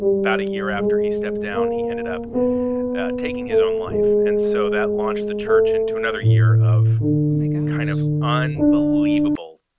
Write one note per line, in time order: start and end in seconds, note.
0.00 0.77 G3
0.77 1.54 G#3
1.54 2.32 A#3
2.33 3.49 B3
3.49 3.88 A3
3.90 5.45 G#3
5.45 6.22 A3
6.22 7.00 A2
7.00 8.56 D3
8.58 9.35 D4